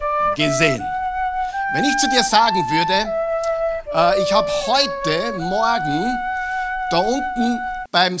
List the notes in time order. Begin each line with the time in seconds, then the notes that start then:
0.00 D5
0.38 E5
0.77 F#5
1.52 G5
2.29 A5
3.04 E5
3.85 D5
4.62 C#5
5.38 F#5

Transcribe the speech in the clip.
gesehen. Wenn ich zu dir sagen würde, äh, ich habe heute Morgen da unten beim